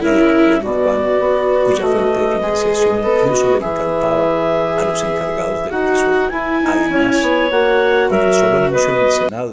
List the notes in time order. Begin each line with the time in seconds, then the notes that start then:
0.00 C#3 E4 A#4 E5
0.59 B2 F#4 B4 D5
1.19 B3
1.80 A3 D#5
2.40 G#3 G#4
3.03 B3 A4
3.29 F#4
3.60 E3 G#4 E5
5.70 D#4 F#4 F#5
6.29 E4 G#5
6.62 D#4
6.89 C#4 C#5
7.21 B3
7.50 A#3 F#4 F#5
8.10 F#3 A#4 E5
8.70 B3 B4 D#5